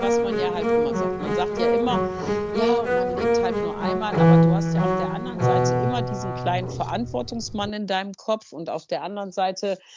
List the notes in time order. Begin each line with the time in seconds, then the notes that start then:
0.00 A#3
0.30 G#3
0.62 A#3
0.93 F#3
1.26 G#3
1.57 A#3
1.89 F#3
2.26 G#3
2.55 A#3
2.85 B3
3.20 A#3
3.51 G#3
3.81 F#3
4.15 E3
4.78 F#3
5.40 B2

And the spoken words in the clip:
Was man ja halt immer sagt. Man sagt ja immer, ja, und man lebt halt nur einmal, aber du hast ja auf der anderen Seite immer diesen kleinen Verantwortungsmann in deinem Kopf und auf der anderen Seite